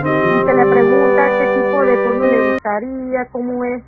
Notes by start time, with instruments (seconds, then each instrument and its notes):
0.00 tuba D#3, trombone C4, horn G4, trumpet D#5
0.22 tuba F3
0.45 tuba G3, trumpet D5
0.88 trombone B3
1.78 trombone G4, horn B4
2.20 tuba C4, horn C5, trumpet D#5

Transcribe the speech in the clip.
y se le pregunta qué tipo de porno le gustaría, cómo es.